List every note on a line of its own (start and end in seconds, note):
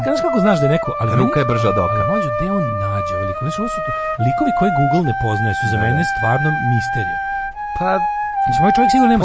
0.00 0.83 E5
0.83 3.33 D5
3.33 4.16 D#5
4.18 5.01 F5
5.03 7.53 G5
7.53 8.34 G#5
8.34 9.18 G5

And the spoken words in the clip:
znaš kako znaš da je neko... Ali Ruka je brža od oka. Ali mlađo, gde on nađe ovaj lik? Znaš, ovo su likovi koje Google ne poznaje su za Da, mene da. stvarno misterija. Pa, Znači, moj čovjek sigurno nema